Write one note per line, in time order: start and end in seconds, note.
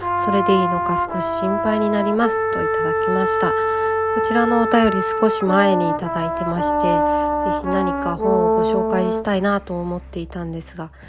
0.00 1.09 F4
1.09 2.18 E4
2.20 5.46 A4
5.46 6.00 D4
6.01 6.56 E4
6.57 7.62 D4
7.62 8.16 C#4
8.17 9.26 A3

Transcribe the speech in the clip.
それでいいのか少し心配になります。といただきました。こちらのお便り少し前にいただいてまして是非何か本をご紹介したいなと思っていたんですが